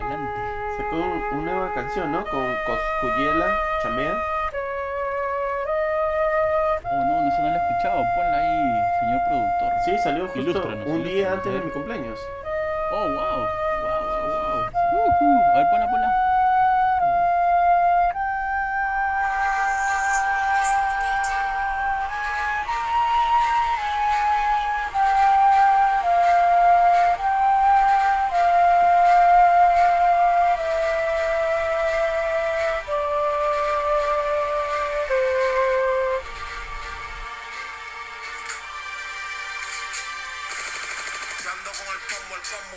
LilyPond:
\new Staff \with { instrumentName = "flute" } { \time 4/4 \tempo 4 = 53 gis'2 dis''2 | cis''4 dis''4 f''2~ | f''4 cis''2 dis''4~ | dis''4 f''4 fis''4 f''4 |
g''2.~ g''8 gis''8 | ais''4 gis''4 g''4 f''4 | g''4 f''2 e''4~ | e''4 d''2 c''4 | }